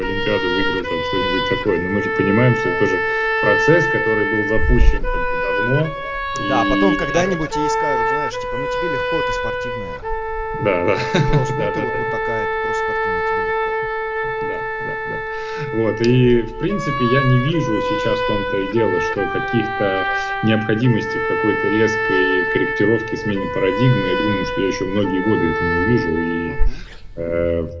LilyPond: \new Staff \with { instrumentName = "oboe" } { \time 4/4 \tempo 4 = 72 ais'4 b'4 a'2~ | a'2 b'4 cis''4~ | cis''4 a'4 b'2 | a'1~ |
a'1 | cis''4 b'4. a'8 g'4~ | g'4 a'2. | b'2 a'2 | }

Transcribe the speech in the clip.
Олимпиаду выиграл, там что-нибудь такое. Но мы же понимаем, что это тоже процесс, который был запущен как бы давно. Да, и... потом когда-нибудь ей скажут, знаешь, типа, ну тебе легко, ты спортивная. Да, да. Просто, ну да, ты да, вот, да. вот такая, ты просто спортивная, тебе легко. Да, да, да. Вот, и в принципе я не вижу сейчас в том-то и дело, что каких-то необходимостей в какой-то резкой корректировке, смене парадигмы, я думаю, что я еще многие годы это не увижу, и uh-huh. в